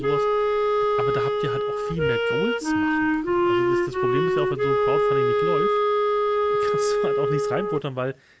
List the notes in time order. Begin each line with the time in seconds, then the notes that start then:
0.00 G#4
1.96 A#4
2.61 D#4
3.23 F4
3.90 F#4
4.55 G#4